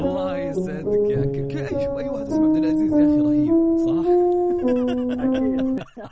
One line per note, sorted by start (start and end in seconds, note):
0.00 0.54 C#4
0.54 0.83 F#3
0.84 1.14 G#3
1.15 1.71 C#3
1.71 2.29 C#4
2.30 2.88 D#4
2.91 3.47 D4
3.47 4.04 E4
4.04 4.62 F4
4.62 5.20 B3
5.22 5.78 C4